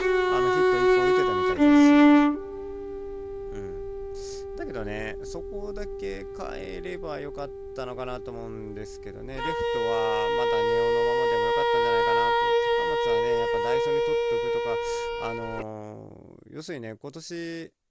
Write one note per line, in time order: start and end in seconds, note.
0.00 1.56 F#4
1.56 2.34 D4
2.34 9.36 G4
9.36 15.60 A#4